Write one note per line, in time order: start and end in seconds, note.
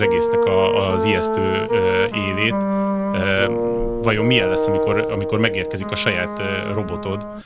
0.00 0.82 A#3
0.87 1.67 A3
1.67 2.08 A#3
2.10 2.48 G#3
2.48 3.31 G3
3.35 4.14 A#2
4.14 5.79 D#3
5.79 7.42 G#3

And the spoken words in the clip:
egésznek a, az ijesztő élét, vajon milyen lesz, amikor, amikor megérkezik a saját robotod,